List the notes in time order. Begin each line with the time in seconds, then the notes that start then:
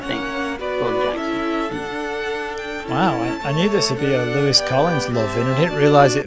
0.00 A#3 C#4 C#5 F#5
0.58 B3 F#4 B4 D5
1.12 C#4 E4 A4 E5
1.71 D4 F#5
2.57 G5
2.83 C#4 E4 A5
3.40 A3 A4 C#5
3.96 D4 D5 F#5
4.54 B3 G4 G5
5.12 C4 E5 A5
5.66 D4 F#4 D5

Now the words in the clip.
think Gordon Jackson in this. Wow, I, I knew this would be a Lewis Collins loving. I didn't realize it